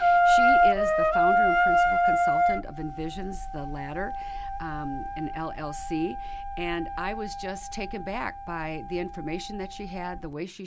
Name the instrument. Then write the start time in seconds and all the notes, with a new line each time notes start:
flute
0.00 F5
0.74 D#5
1.11 F5
2.60 G5